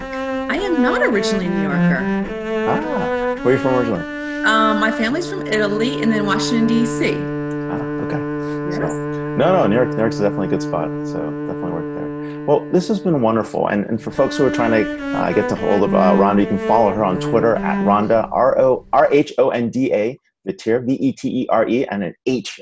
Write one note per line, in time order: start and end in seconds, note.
0.00 0.57 C4
0.58 1.13 B3
1.13 1.41 A3
1.44 1.70 G3
1.70 1.95 F3
1.95 2.23 G3
2.28 2.82 A3
2.82 3.37 B3
3.37 3.94 C#4
3.95 5.08 D4
5.09 14.15 D3
14.16 14.98 D4
14.98 15.27 C#4
15.27 15.55 B3
15.57 15.82 A3
15.82 16.39 G3
16.40 16.97 A3
16.98 17.54 D3
17.54 18.11 G3